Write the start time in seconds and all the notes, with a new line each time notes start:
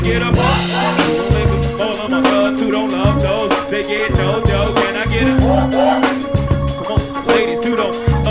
0.00 F3
1.04 A#3
2.07 C4
3.12 C#4
4.13 A#3
5.19 C4
6.20 C#4
7.26 A#3